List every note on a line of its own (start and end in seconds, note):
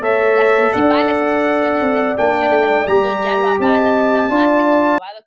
0.00 0.71 A3
0.00 2.15 A4
0.00 0.72 C#5
0.00 0.73 E5
0.72 1.80 D4
0.72 3.58 D5
0.72 2.16 F#5
1.80 2.16 C4
2.17 2.50 A#3
2.17 2.87 D4
2.17 2.86 G5
2.50 2.85 A3
2.86 3.58 G3
2.86 4.30 G4
2.86 3.58 A#5
3.59 4.29 C4
3.59 4.30 D#5
3.59 4.98 A5
4.29 4.98 D4
4.29 4.98 F4
4.29 4.98 D5